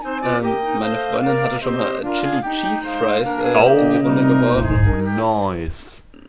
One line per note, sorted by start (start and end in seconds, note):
0.00 0.41 C4
0.00 0.21 D#4
0.00 0.21 C5
0.00 0.40 G#5
0.21 0.40 F4
0.21 0.41 D5
0.40 0.81 A#3
0.40 0.60 G4
0.40 1.21 D#5
0.40 0.82 G5
0.62 0.79 D#4
0.79 1.22 A3
0.79 1.19 C5
0.79 1.61 F5
1.21 1.61 A#3
1.21 1.62 A#4
1.21 1.60 D5
1.60 2.00 C4
1.60 2.02 G4
1.60 2.01 C5
1.60 2.01 D#5
2.00 2.41 D4
2.00 2.42 F4
2.00 2.22 A#4
2.00 2.42 F5
2.22 2.42 G#4
2.42 2.82 D#4
2.42 3.20 D#4
2.42 2.82 G4
2.42 2.82 G5
2.82 3.23 G#3
2.82 3.23 C5
2.82 3.63 F5
3.20 3.62 A#3
3.20 3.61 D4
3.20 3.43 A#4
3.43 3.63 G#4
3.61 4.02 D#3
3.61 4.02 A#3
3.61 4.03 G4
3.61 4.44 D#5
4.03 4.44 G3
4.03 5.26 D#4
4.03 4.62 A#4
4.44 4.83 G#3
4.44 4.83 C5
4.62 5.03 G#4
4.83 5.23 D#3
4.83 5.24 A#4
5.05 5.25 G4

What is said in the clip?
Ähm, meine Freundin hatte schon mal Chili Cheese Fries äh, oh, in die Runde geworfen. Nice.